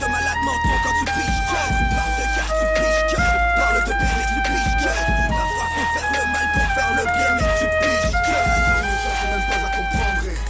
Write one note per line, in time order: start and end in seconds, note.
0.00 0.34 G#5
0.34 1.05 A#5
1.05 2.46 G5
2.48 3.17 D#5
3.17 3.88 F5
3.89 4.94 G5
4.94 5.29 G#5
5.30 6.01 A#5
6.01 6.68 G#5
6.68 7.03 G5
7.04 7.39 F5
7.39 8.10 D#5
8.12 8.82 F5
8.82 10.23 G5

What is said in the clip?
de malades mentaux quand tu piches gueule. Tu parles de garde, tu piches gueule. Parle de paix, mais tu piches gueule. Parfois faut faire le mal pour faire le bien, mais tu piches gueule. Ne même pas à comprendre.